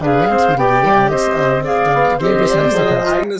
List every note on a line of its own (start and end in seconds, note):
0.00 0.27 D4
0.00 0.55 G#4
0.00 0.28 B4
0.00 0.58 F5
0.29 0.56 C4
0.29 0.57 C5
0.56 0.83 B3
0.56 1.62 G4
0.56 1.11 D5
0.56 1.08 G5
0.83 1.10 G3
1.08 1.91 C4
1.08 1.64 C5
1.08 1.62 D#5
1.62 2.16 G#4
1.62 2.18 D5
1.62 2.20 F5
1.93 2.19 B3
2.18 2.72 C4
2.18 2.71 G4
2.18 3.24 C5
2.18 2.48 D#5
2.48 2.75 D5
2.71 3.24 F3
2.71 2.98 G#4
2.71 3.24 D#5
3.02 3.24 F4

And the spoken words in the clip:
ein Rant wieder gehe, Alex, ähm, dann gehen wir, wir werden mal eine Punkt. eigene